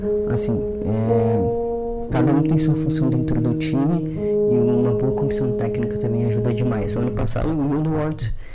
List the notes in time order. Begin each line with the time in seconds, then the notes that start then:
0.00 G#3
1.06 A#3
2.10 D#3
4.16 G#3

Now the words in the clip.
assim, é, cada um tem sua função dentro do time e uma boa comissão técnica também ajuda demais. O ano passado o Woodward